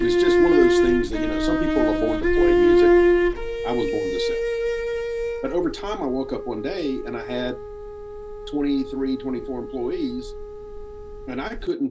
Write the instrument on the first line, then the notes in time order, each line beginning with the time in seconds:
viola
0.00 F4
1.13 D#4
2.22 F4
3.35 A#4
5.56 G#4